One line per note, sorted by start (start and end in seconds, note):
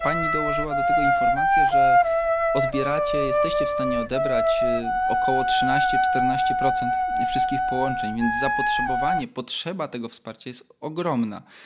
0.00 0.67 E5
0.69 1.35 F5
1.35 1.70 G5
1.70 2.03 F5
2.03 2.71 E5
2.71 4.08 D5
4.12 4.80 E5
4.80 8.18 F#5
8.18 8.85 G#5
8.85 9.20 F#5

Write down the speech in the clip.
Pani dołożyła do tego informację, że odbieracie, jesteście w stanie odebrać y, około 13-14% wszystkich połączeń, więc zapotrzebowanie, potrzeba tego wsparcia jest ogromna.